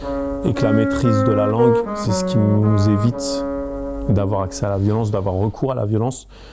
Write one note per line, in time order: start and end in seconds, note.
0.00 0.52 C#3
0.53 1.02 C#4
1.02 1.54 C4
1.56 1.82 A#3
1.85 2.06 G#3
2.06 2.58 F#3
2.61 3.09 G#3
3.09 4.66 C#3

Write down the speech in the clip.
et que la maîtrise de la langue, c'est ce qui nous évite d'avoir accès à la violence, d'avoir recours à la violence.